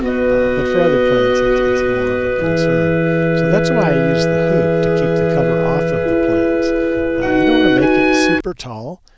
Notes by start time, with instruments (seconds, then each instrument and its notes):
0.00 tuba B3, viola F#4, clarinet B4, oboe D#5
2.38 tuba E3, viola G#4, oboe E5
6.04 tuba E4
7.21 tuba D#4, viola F#4, oboe F#5
7.81 oboe G#5